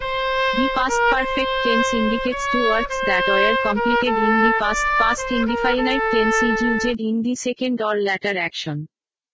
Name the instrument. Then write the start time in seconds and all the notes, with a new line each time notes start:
oboe
0.00 C5
0.88 A#4
1.16 C5
2.31 C#5
2.89 C5
3.75 A#4
4.05 A4
4.63 D5
5.17 C5
5.46 A#4
5.77 A4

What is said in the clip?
The past perfect tense indicates two works that were completed in the past past indefinite tense is used in the second or later action